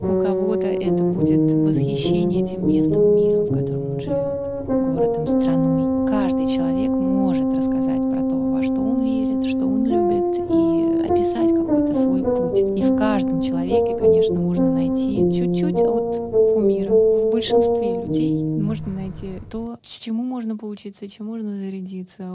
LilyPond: \new Staff \with { instrumentName = "tuba" } { \time 4/4 \tempo 4 = 103 fis4. f8 dis4 cis8 f8 | fis8 dis8 gis4 cis4 cis'4 | c'8 ais8 c'2.~ | c'1~ |
c'4 f'4 e'4 f'8 e'8 | d'8 c'8 b8 g8 c'4. ais8 | a8 f8 c'4 f4 ais4 | a8 g8 a4 ais4 dis4 | }